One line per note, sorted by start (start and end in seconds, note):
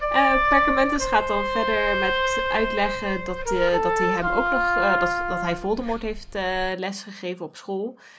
0.00 0.99 D5
0.99 3.45 C5
3.45 3.70 A#4
3.71 4.21 A4
4.21 5.70 F4